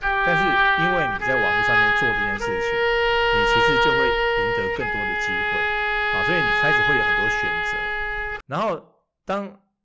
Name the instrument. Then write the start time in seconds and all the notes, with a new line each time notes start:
oboe
0.02 G4
1.19 G#4
2.39 A#4
4.79 G#4